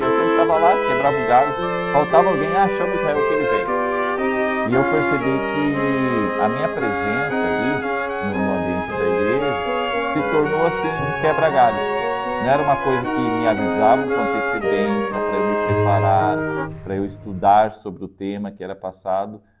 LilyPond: <<
  \new Staff \with { instrumentName = "trumpet" } { \time 4/4 \tempo 4 = 115 a'4 e''2 d''4~ | d''2 c''4 d''4 | dis''4 f''4 dis''2~ | dis''4 f''4 fis''4 f''8 fis''8 |
gis''2 f''2 | fis''8. gis''4~ gis''16 ais''2 | gis''4 fis''2 f''4 | dis''8 cis''8 c''2 ais'4 | }
  \new Staff \with { instrumentName = "violin" } { \time 4/4 e'4 b'4 c''2~ | c''4 b'4 c''4 g'4~ | g'4 f'4 ais'4 gis'4~ | gis'1~ |
gis'4 c''4 cis''4. b'8 | ais'4 cis''2.~ | cis''8 b'8 ais'4 gis'2 | ais'4 gis'2~ gis'8 g'8 | }
  \new Staff \with { instrumentName = "trombone" } { \time 4/4 c'4 e'4 a'2 | g'2~ g'8 f'4. | dis'4 cis'2 c'4~ | c'4 cis'4 dis'4 cis'4 |
dis'4 gis'2 cis'4 | fis'4. f'8 fis'2 | f'4 fis'4 dis'4 cis'4 | ais4 dis'2~ dis'8. cis'16 | }
  \new Staff \with { instrumentName = "tuba" } { \time 4/4 a4 gis4 a4 f4 | g2 a4 b4 | c'4 cis'4 g4 gis4~ | gis4 cis'4 c'4 cis'4 |
c'4 gis4 cis'8 b8 ais8 gis8 | fis4 cis4 fis8 gis8 ais8 b8 | cis'4 dis'4 c'4 cis'4 | g4 gis4 gis,4 dis4 | }
>>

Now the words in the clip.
Eu sempre estava lá, quebrava o galho, faltava alguém, ah, chama o Israel que ele vem. E eu percebi que a minha presença ali no, no ambiente da igreja se tornou assim um quebra-galho. Não era uma coisa que me avisavam com antecedência para eu me preparar, para eu estudar sobre o tema que era passado,